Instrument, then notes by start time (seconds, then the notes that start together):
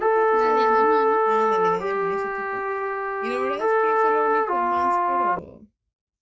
trombone
0.00 A4
1.80 G4
3.59 A4
4.47 F4